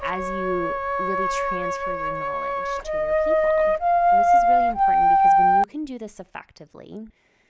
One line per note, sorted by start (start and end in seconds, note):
0.00 2.81 C#5
2.84 3.78 D#5
3.79 4.73 F5
4.73 5.64 G5